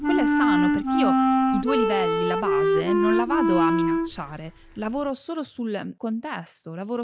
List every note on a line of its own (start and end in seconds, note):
0.00 0.82 D4
0.82 1.64 C4
1.64 2.43 A4
2.43 2.83 G4
2.83 3.24 F4
3.26 4.08 E4